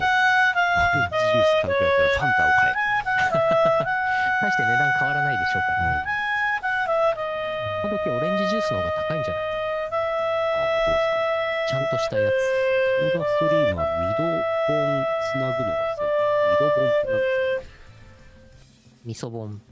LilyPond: \new Staff \with { instrumentName = "clarinet" } { \time 4/4 \tempo 4 = 109 fis''4 f''4 dis''4 cis''4 | fis''4 gis''8 fis''8 e''4 fis''4~ | fis''2. gis''4 | fis''8 e''8 dis''2.~ |
dis''2 e''2~ | e''2 c''2 | d''4 e''2.~ | e''4 d''2 c''4 | }